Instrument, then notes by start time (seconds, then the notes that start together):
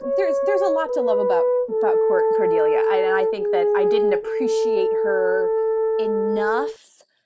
horn
0.00 C#5
0.85 B4
1.68 A4
3.36 G#4
4.23 A4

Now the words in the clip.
there's there's a lot to love about about Cordelia, and I think that I didn't appreciate her enough.